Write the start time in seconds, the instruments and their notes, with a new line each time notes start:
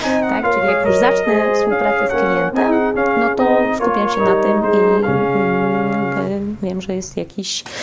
0.00 tuba C4, trombone D#4, horn D#5, trumpet G#5
0.22 trumpet F#5
0.42 tuba A#3, trombone F4, horn C#5, trumpet F5
0.63 tuba G#3, trombone G#4
0.84 tuba F#3, trombone A#4, trumpet D#5
1.26 tuba G#3, trombone G#4, horn C5
1.68 tuba C#4, horn C#5, trumpet F5
2.09 tuba A#3, trombone C#4, trumpet F#5
2.51 tuba C4, trombone D#4, horn G#4, trumpet G#5
2.72 trumpet F#5
2.94 trombone C#4, tuba C#4, trumpet F5
3.38 tuba C4, trombone D#4, trumpet D#5
3.79 tuba A#3, trombone F4, horn A#4, trumpet C#5
4.18 tuba G3, trombone D#4
4.62 tuba G#3, horn G#4, trumpet C5
5.02 tuba C#3, trombone C#4, trumpet F5